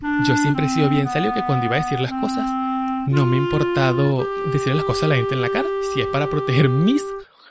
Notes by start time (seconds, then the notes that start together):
0.02 D4
0.53 C4
1.03 B3
2.07 C4
3.10 F4
4.16 G4